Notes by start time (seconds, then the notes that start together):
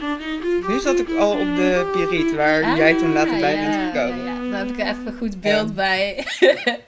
0.00 D4
0.19 D#4
0.42 F4
0.63 G4
0.84 F4
1.07 E4
1.32 D4
1.74 G4
2.17 E4
2.40 D#4
2.62 E4
3.48 D#4
3.91 B3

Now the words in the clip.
Nu zat ik al op de Piriet, waar jij toen later bij Ah, ja, bent gekomen. Ja, ja, daar heb ik even een goed beeld bij.